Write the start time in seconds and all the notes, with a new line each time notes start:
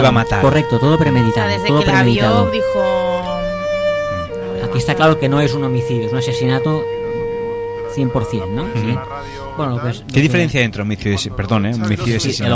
0.00 A#4
2.15 C5
3.24 D5
4.29 A#4